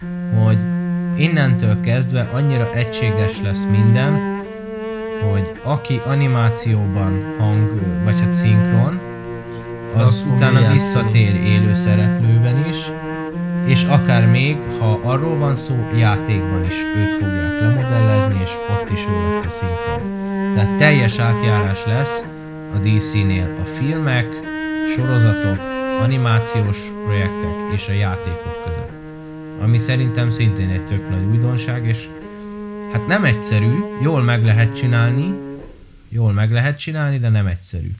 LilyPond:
\new Staff \with { instrumentName = "cello" } { \time 4/4 \tempo 4 = 54 f2 ais8 a8 g4 | a4 ais4 dis4 f4 | ais,4 g4 f4 dis4 | f4 ais,4 dis4 dis'8 d'8 |
c'8 ais8 gis8 ais8 g4 gis8 ais8 | dis2 dis'8 d'8 c'8 ais8 | gis4 ais4 dis2~ | dis4 gis2 cis4 | }